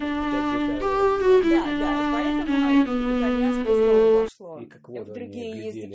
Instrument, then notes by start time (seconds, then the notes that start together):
viola
0.00 D4
0.81 G4
1.20 F#4
1.43 E4
1.63 D4
2.47 C#4
2.85 B3
3.65 A3